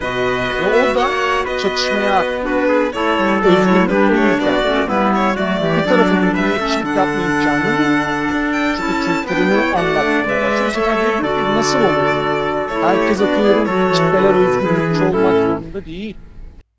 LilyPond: <<
  \new Staff \with { instrumentName = "violin" } { \time 4/4 \tempo 4 = 123 dis''4. e''8 fis''4 dis''4~ | dis''4 b'4 cis''4 d''8 cis''8 | b'8 cis''8 d''4 b'8 cis''8 d''4~ | d''4 e''4 fis''2~ |
fis''4. g''8 a''4 g''4 | fis''4 e''2 d''4~ | d''2 cis''4 d''4 | cis''4 b'2 a'4 | }
  \new Staff \with { instrumentName = "trumpet" } { \time 4/4 b'2 cis''4 b'4~ | b'4 fis'8 gis'8 a'2 | g'4 fis'4 e'4 fis'8 g'8 | a'8 fis'16 a'16 b'8 a'2~ a'8~ |
a'2. b'8 cis''8 | d''2 cis''4 a'4~ | a'2~ a'8 g'8 fis'8 gis'8 | a'2 gis'4 e'4 | }
  \new Staff \with { instrumentName = "clarinet" } { \time 4/4 fis'1~ | fis'4 d'4 e'4 fis'8 e'8 | d'4. cis'8 b4 a4 | d'4. cis'8 d'2~ |
d'2 e'4 d'8 e'8 | fis'8 d'8 b'4 a'4 fis'4~ | fis'2 e'4 d'8 e'8 | fis'2 e'8 d'8 cis'4 | }
  \new Staff \with { instrumentName = "cello" } { \time 4/4 b,4 b4 ais4 b4~ | b2 a8 g8 fis4 | g8 a8 b8 a8 g4 fis8 e8 | fis4 g8 a8 d2~ |
d4 d'4 cis'4 b4 | a4 gis4 a4 d4~ | d2 a4 b4 | fis8 e8 d8 b,8 e4 a,4 | }
>>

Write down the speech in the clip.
Ve o da çatışmayı arttırır. Özgürlük o yüzden diyorum hani bir tarafın milliyetçilik yapma imkanı veriyor. Çünkü kültürünü anlattırmaya başlıyor. Bu sefer diyor, diyor ki nasıl olur diyor. Herkes atıyorum kitleler özgürlükçü olmak zorunda değil.